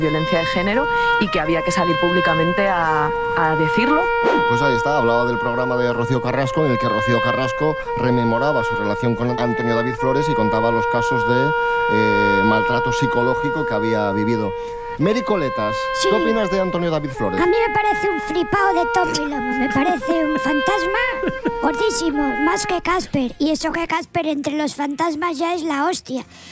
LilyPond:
\new Staff \with { instrumentName = "oboe" } { \time 4/4 \tempo 4 = 84 c''4 ais'8. dis''16 c''2 | ais'1~ | ais'4 c''2 ais'4~ | ais'4 a'4 ais'2~ |
ais'1~ | ais'4 c''2. | gis'2 ais'4 gis'4 | c''2 ais'4 gis'4 | }